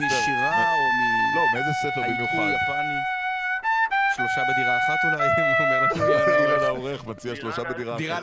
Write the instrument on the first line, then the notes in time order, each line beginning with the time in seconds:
trumpet
0.00 G#5
0.51 A5
1.55 F#5
3.63 A5
3.90 G5
4.17 F#5
5.18 E5
5.99 D5